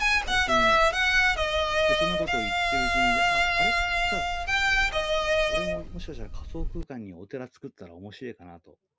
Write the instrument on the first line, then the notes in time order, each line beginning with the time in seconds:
violin
0.00 G#5
0.27 F#5
0.48 E5
0.92 F#5
1.36 D#5
2.26 F5
4.46 G5
4.92 D#5